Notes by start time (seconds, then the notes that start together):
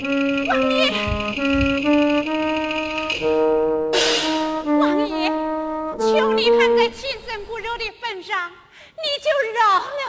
0.00 C#4
0.49 C4
0.89 G#3
1.36 C#4
1.83 D4
2.25 D#4
3.20 D#3
4.20 D#4
4.64 D4
5.08 D#4
5.97 A3
6.43 A#3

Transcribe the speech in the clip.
王爷，王爷，求你看在亲生骨肉的份上，你就饶了